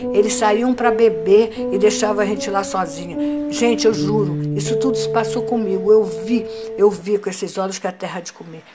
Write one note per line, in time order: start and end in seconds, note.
0.00 0.77 B3
0.77 1.54 A3
1.55 2.33 B3
2.33 3.11 C#4
3.13 3.91 D4
3.91 4.63 D3
4.63 6.97 A3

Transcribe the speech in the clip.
Eles saíam para beber e deixavam a gente lá sozinha. Gente, eu juro, isso tudo se passou comigo. Eu vi, eu vi com esses olhos que a terra de comer.